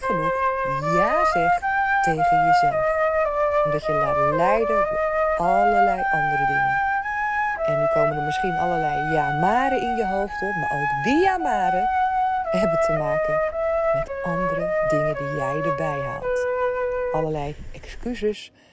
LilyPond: \new Staff \with { instrumentName = "flute" } { \time 4/4 \tempo 4 = 111 c''4. d''8 dis''8 f''8 g''4 | f''4 dis''4 d''4 dis''8 d''8 | c''8 d''8 dis''4 f''4 g''4~ | g''4 gis''4 e''4 fis''4~ |
fis''2. gis''4~ | gis''4 fis''2 e''4 | dis''4 e''4 cis''4 dis''4 | cis''2 b'2 | }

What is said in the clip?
genoeg ja zegt tegen jezelf. Omdat je laat leiden door allerlei andere dingen. En nu komen er misschien allerlei ja-maren in je hoofd op, maar ook die ja-maren hebben te maken met andere dingen die jij erbij haalt. Allerlei excuses,